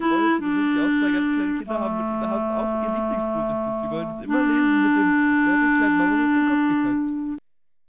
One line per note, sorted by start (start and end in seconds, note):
0.00 0.39 E4
0.39 1.64 D4
1.65 4.25 A3
4.25 7.38 D4